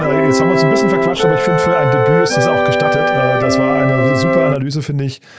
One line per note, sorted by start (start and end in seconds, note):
0.00 1.16 C4
0.00 1.13 E4
0.00 1.17 G4
0.00 1.15 E5
1.17 2.28 A3
1.17 2.31 A4
1.17 2.31 C5
1.17 2.29 F#5
2.28 3.41 B3
2.28 4.56 G4
2.28 3.96 D5
2.28 3.42 G5
3.42 4.55 C4
3.42 4.55 E5
3.96 4.53 C5